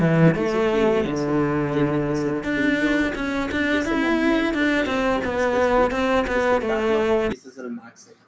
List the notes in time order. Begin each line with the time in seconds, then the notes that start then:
0.00 E3
0.35 A3
1.04 D3
2.43 D4
3.15 C#4
3.51 D4
3.85 E4
4.53 D4
4.85 C4
5.24 B3
5.91 C4
6.27 B3
6.61 A3